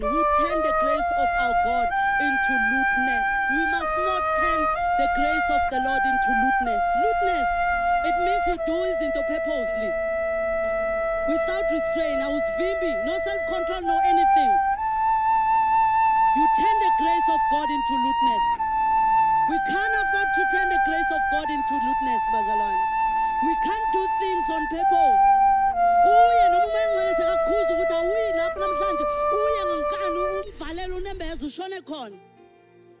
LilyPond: \new Staff \with { instrumentName = "flute" } { \time 4/4 \tempo 4 = 63 d''8 dis''8 f''4 g''2 | dis''4 f''4 g''4 f''4~ | f''4 e''2.~ | e''2~ e''8 g''4 a''8~ |
a''2~ a''8 ais''4 a''8~ | a''8 g''2 a''4.~ | a''2 g''4 f''4 | e''2 d''2 | }